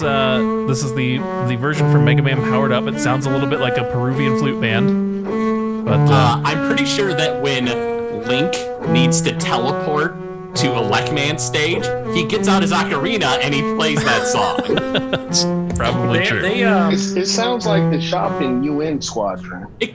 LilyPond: \new Staff \with { instrumentName = "double bass" } { \time 4/4 \tempo 4 = 102 a2 fis4 d4 | a4 d'8 cis'8 b4 a4 | g4 a4 d4 cis'4 | b4 ais4 b4 e4 |
fis2 b,2 | b8 a8 g4 c'8 b8 a4 | b4 c'4 f4 fis4 | g4. fis8 e4 fis4 | }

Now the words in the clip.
uh, this is the the version from Mega Man Powered Up. It sounds a little bit like a Peruvian flute band, but uh, Uh, I'm pretty sure that when Link needs to teleport to Elecman's stage, he gets out his ocarina and he plays that song. it's probably They, true. they um, It's, it sounds like the shopping UN Squadron. it